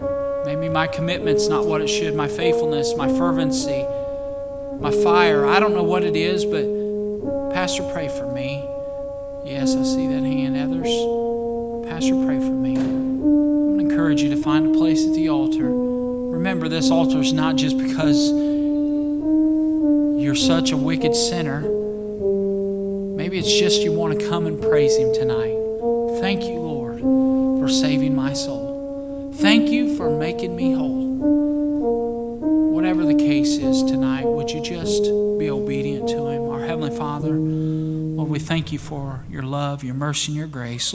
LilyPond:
\new Staff \with { instrumentName = "tuba" } { \time 4/4 \tempo 4 = 50 cis'4 gis4 ais8 c'8 cis'4 | gis2 cis'2 | c'4 ais4 c'4 d'4 | dis'4 b4 c'4 d'4 |
dis'8 d'8 c'8 ais8 gis8 g4 gis8~ | gis8 a4 ais4 c'4 cis'8~ | cis'8 d'8 ais8 c'8 d'8 ais8 dis'8 d'8 | c'8 ais8 gis4 ais4 dis4 | }